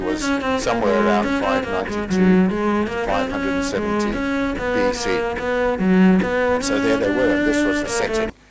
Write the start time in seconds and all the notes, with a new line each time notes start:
0.00 D#4
0.21 C#4
0.41 C4
0.63 A#3
0.83 G#3
1.23 C#4
1.43 C4
1.63 A#3
1.88 G#3
2.09 F#3
2.50 G#3
2.87 A#3
3.10 C4
3.30 C#4
3.75 G#3
4.13 C#4
4.58 B3
4.95 A#3
5.38 B3
5.78 F#3
6.22 B3
6.61 C#4
7.04 D4
7.86 A#3
8.07 A3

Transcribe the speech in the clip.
was somewhere around 592 to 570 BC. And so there they were, and this was the setting.